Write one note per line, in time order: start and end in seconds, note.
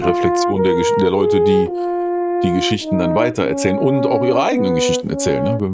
0.00 0.56 F4
0.56 1.12 A#4
1.12 1.66 G#4
1.66 2.78 F4
2.79 3.35 D#4
3.37 4.47 C#4
4.47 5.03 B3
5.05 5.60 C#4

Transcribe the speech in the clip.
Reflexion der, der Leute, die die Geschichten dann weiter erzählen und auch ihre eigenen Geschichten erzählen. Ne? Wenn